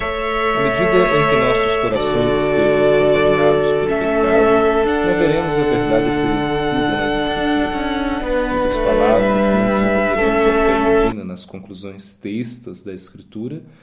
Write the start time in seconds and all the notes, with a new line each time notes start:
0.00 A3 A4 C#5 E5
1.93 D3 F#4 A4 D5
3.87 A3 C#4 E5
4.83 D4 F#5
5.33 D3
7.26 D4
7.72 C#4
8.21 B3 B4
8.73 A3
9.16 G3 E5
10.12 A3 A4
10.18 C#4